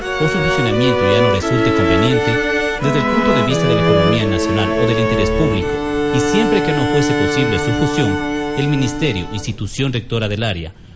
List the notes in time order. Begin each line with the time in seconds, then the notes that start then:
0.00 A#3 F#4 C#5 F#5
0.69 B3 B4 D5
1.41 C#4 E4 A4 E5
2.10 D4 F#5
2.77 G#3 B3 B4 E5
3.47 E3 E4 G#4 D5
4.18 A3 A4 C#5
4.91 A2
5.60 D3 D4 F#5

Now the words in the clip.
o su funcionamiento ya no resulte conveniente desde el punto de vista de la economía nacional o del interés público, y siempre que no fuese posible su fusión, el Ministerio, institución rectora del área,